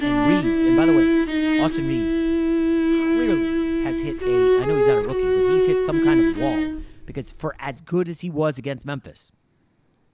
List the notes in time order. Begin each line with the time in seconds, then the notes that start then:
0.00 D4
0.42 E4
1.27 D#4
1.70 E4
4.20 F#4
4.62 G#4
5.10 F#4
5.91 E4
6.35 D#4